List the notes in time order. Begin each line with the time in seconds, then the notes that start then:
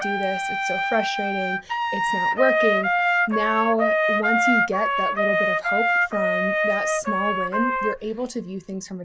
0.00 G5
1.69 A#5
2.37 D#5
2.83 F5
3.30 C#5
3.78 D#5
4.22 F5
4.72 C#5
5.15 D#5
5.63 F5
6.11 D#5
7.04 C#5
7.52 C5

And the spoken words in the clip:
do this, it's so frustrating, it's not working. Now, once you get that little bit of hope from that small win, you're able to view things from a